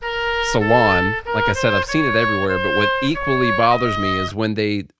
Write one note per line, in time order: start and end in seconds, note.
0.02 0.60 A#4
0.60 1.21 A4
1.25 1.54 A#4
1.54 1.85 C5
1.87 2.48 C#5
2.48 3.10 C5
3.13 3.69 C#5
3.69 4.31 D#5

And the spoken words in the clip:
Salon. Like I said, I've seen it everywhere, but what equally bothers me is when they